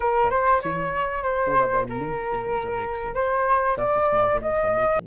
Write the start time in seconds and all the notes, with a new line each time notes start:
0.00 A#4
0.30 C5
0.61 C#5
1.22 C5
1.89 A#4
3.14 C5
3.77 D5
4.41 D#5